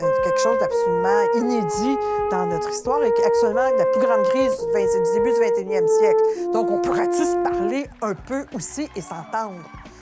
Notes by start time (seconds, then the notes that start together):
0.01 C5
0.70 A#4
1.41 G#4
2.85 A#4
3.51 C5
4.59 A#4
5.66 A4
6.35 F4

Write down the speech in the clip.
quelque chose d'absolument inédit dans notre histoire et actuellement la plus grande crise du, début du 21e siècle. Donc, on pourra tous parler un peu aussi et s'entendre?